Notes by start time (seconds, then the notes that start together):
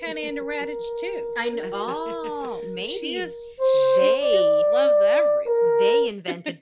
0.00 A#4
3.58 C5
4.21 D5
5.45 A#4